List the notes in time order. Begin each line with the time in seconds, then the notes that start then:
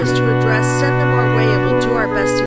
0.00 B2 D4 F#4 B4
1.68 B3
2.10 G#4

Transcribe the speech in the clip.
us to address, send them our way and we'll do our best to